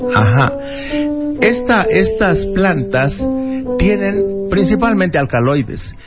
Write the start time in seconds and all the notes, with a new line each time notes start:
0.00 B3
0.43 C#4
0.89 D4
1.38 B3
1.82 A3
2.25 G3
3.18 C4
3.65 B3
4.13 G3
4.55 C4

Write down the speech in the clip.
Ajá. Esta, estas plantas tienen principalmente alcaloides.